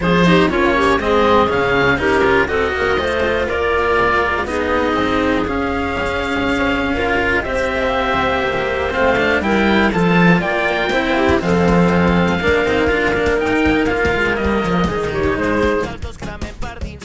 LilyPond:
<<
  \new Staff \with { instrumentName = "oboe" } { \time 4/4 \tempo 4 = 121 c''4 cis''4 dis''4 f''4 | ais'4 dis''2 d''4~ | d''4 dis''2 f''4~ | f''2. e''4~ |
e''2 f''4 g''4 | a''4 g''2 f''4~ | f''2. g''4 | f''4 dis''4. cis''8 c''4 | }
  \new Staff \with { instrumentName = "clarinet" } { \time 4/4 gis'8 g'8 f'8 g'8 gis'2 | g'4 a'8 ais'8 c''4 ais'4~ | ais'4 gis'2.~ | gis'2 ais'4 c''4~ |
c''2. ais'4 | a'4 d''4 c''8 g'8 a'4~ | a'4 ais'2.~ | ais'2 gis'8 g'8 gis'4 | }
  \new Staff \with { instrumentName = "cello" } { \time 4/4 f'8 dis'8 cis'4 c'4 cis'4 | dis'8 f'8 fis'4 f'2~ | f'4 dis'2 cis'4~ | cis'2 f'4 g'4~ |
g'2 c'8 d'8 e'4 | f'2 e'4 c'4~ | c'4 d'8 dis'8 f'8 d'8 dis'4 | f'4 ais4 dis'2 | }
  \new Staff \with { instrumentName = "cello" } { \time 4/4 f4 ais4 gis4 cis4 | cis'4 c'8 ais8 a4 ais4~ | ais4 b4 c'4 cis'4~ | cis'2. c'4~ |
c'4 ais4 a4 g4 | f4 ais4 c'4 f4~ | f4 ais8 c'8 d'8 ais8 dis'4 | ais8 gis8 g8 f8 dis4 gis4 | }
>>